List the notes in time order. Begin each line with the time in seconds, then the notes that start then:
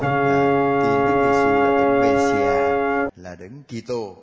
0.00 C#3 C#4 G#4 F5
1.05 C#4